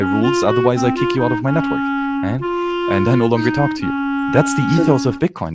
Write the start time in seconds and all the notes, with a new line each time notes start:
0.00 C#4
0.22 F4
0.45 F#4
0.73 C4
0.95 F4
1.17 D#4
1.42 C#4
2.39 F4
3.32 D#4
3.78 C#4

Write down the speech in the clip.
rules, otherwise I kick you out of my network, right? And I no longer talk to you. That's the ethos so, of Bitcoin.